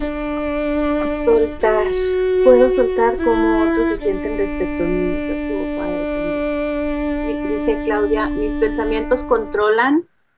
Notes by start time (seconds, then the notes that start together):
0.00 D4
1.61 F#4
3.18 E4
3.99 D4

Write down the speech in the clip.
soltar. Puedo soltar como otros se sienten respecto a mí. Eso estuvo padre también. Dice Claudia, mis pensamientos controlan